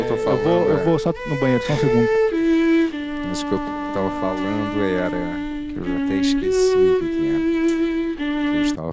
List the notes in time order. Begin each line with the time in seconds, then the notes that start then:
0.01 A4
1.15 B4
1.75 A4
2.32 E4
2.91 D4
5.85 C#4
6.42 F#4
7.00 E4
8.18 D4